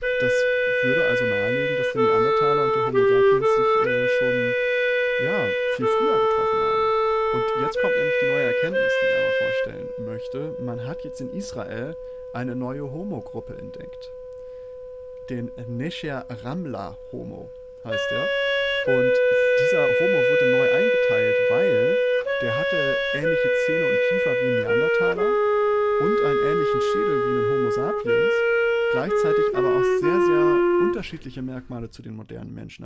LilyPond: \new Staff \with { instrumentName = "clarinet" } { \time 4/4 \tempo 4 = 62 b'2 a'4 g'8 a'8 | b'2 a'2 | b'4 c''4 b'2~ | b'1~ |
b'2~ b'8 cis''4 b'8~ | b'2. cis''4 | b'4. ais'8 gis'2~ | gis'4 ais'4 gis'8 fis'8 f'4 | }